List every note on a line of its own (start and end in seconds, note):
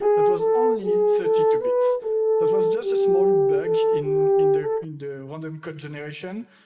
0.00 0.38 G#4
0.38 0.79 A4
0.83 1.22 G#4
1.22 1.60 A4
1.60 2.01 B4
2.02 2.82 A4
2.82 3.62 G4
3.62 4.02 A4
4.02 4.62 G4
4.62 4.82 A4